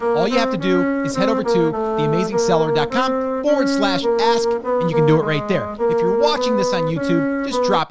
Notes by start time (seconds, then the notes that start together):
0.00 A#3
0.29 C4
0.58 C#4
1.14 C4
1.44 A#3
1.71 A3
2.31 A#3
2.89 C4
3.45 C#4
4.01 A#3
4.63 B3
4.91 A#3
5.20 G#3
5.77 A#3
6.34 B3
6.95 C#4
7.50 B3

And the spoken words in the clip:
all you have to do is head over to theamazingseller.com forward slash ask, and you can do it right there. If you're watching this on YouTube, just drop